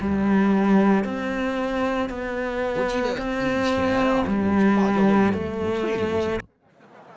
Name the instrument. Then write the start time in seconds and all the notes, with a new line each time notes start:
cello
0.00 G3
1.04 C4
2.09 B3
3.17 C4
4.26 G3
5.33 A3